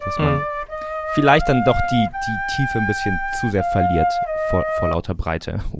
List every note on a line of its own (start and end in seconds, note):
0.00 0.66 D5
0.68 1.38 D#5
1.38 2.09 F5
2.12 3.53 G5
3.56 4.26 F5
4.26 4.94 D#5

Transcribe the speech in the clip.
Dass man mhm. vielleicht dann doch die, die Tiefe ein bisschen zu sehr verliert vor, vor lauter Breite.